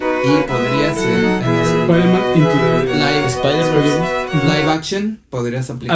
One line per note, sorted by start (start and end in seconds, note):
0.00 0.23 B3
0.00 0.23 D#4
0.00 0.47 F#4
0.00 0.47 B4
0.23 0.47 A#3
0.23 0.46 C#4
0.46 0.97 G#3
0.46 0.70 B3
0.46 0.94 B4
0.46 0.95 E5
0.70 1.17 E4
0.94 1.42 F#3
0.94 1.41 A4
0.94 1.41 F#5
1.19 1.42 D#4
1.41 1.90 E3
1.41 1.89 E4
1.41 1.91 G#4
1.41 1.89 E5
1.90 2.38 B2
1.90 2.40 F#4
1.90 2.86 B4
1.90 2.38 D#5
2.38 2.84 E3
2.38 2.84 G#4
2.38 2.86 E5
2.84 3.31 A#3
2.84 4.74 F#4
2.84 3.34 C#5
2.84 3.33 F#5
3.33 4.26 B3
3.33 4.29 B4
3.33 4.02 D#5
4.02 4.26 E5
4.26 4.74 A#3
4.26 4.74 C#5
4.26 4.74 F#5